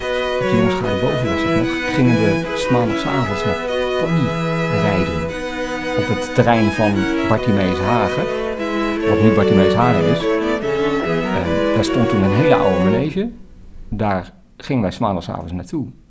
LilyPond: <<
  \new Staff \with { instrumentName = "violin" } { \time 4/4 \tempo 4 = 147 dis''4 cis''4 dis''4 e''4 | fis''4 gis''4 b'4 e''4~ | e''4 dis''4 e''2~ | e''4 fis''2. |
gis''4 fis''8 e''8 dis''2~ | dis''4 e''4 cis''4 d''4 | e''8 d''8 cis''8 d''8 e''2 | d''4 cis''4 b'4 cis''4 | }
  \new Staff \with { instrumentName = "violin" } { \time 4/4 b'4. ais'8 b'2~ | b'2.~ b'8 ais'8 | b'1~ | b'1~ |
b'4 ais'4 b'2~ | b'2 a'2 | gis'4 e'4 a'4 gis'8 ais'8 | b'4 fis'4. b'4 ais'8 | }
  \new Staff \with { instrumentName = "viola" } { \time 4/4 fis'2. e'4~ | e'8 dis'8 e'4 gis'8 fis'8 e'8 fis'8 | gis'4 fis'4 gis'2~ | gis'4 dis'2. |
e'8 dis'8 e'4 fis'2~ | fis'4 e'2 fis'4 | b4 a8 b8 cis'4 b4 | e'2 d'4 fis'4 | }
  \new Staff \with { instrumentName = "cello" } { \time 4/4 b4 fis4 b8 a8 gis8 e8 | b4 e4 e'8 dis'8 cis'4 | b2 e2~ | e4 b2. |
e'8 dis'8 cis'4 b2 | a4 gis4 a8 gis8 fis4 | e4 a4 cis8 d8 e8 fis8 | gis4 ais4 b4 fis4 | }
>>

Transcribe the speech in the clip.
op de jongensgaarde boven was dat nog. Gingen we maandagsavonds naar pony rijden op het terrein van Bartimeus Hagen, wat nu Bartimeus Hagen is. Um, daar stond toen een hele oude manege. Daar gingen wij maandagavond naartoe.